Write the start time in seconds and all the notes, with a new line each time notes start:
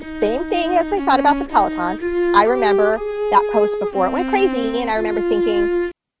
0.00 D#4
0.97 C#4
1.50 D#4
2.00 F4
2.45 G4
2.96 G#4
3.93 C4
4.96 F4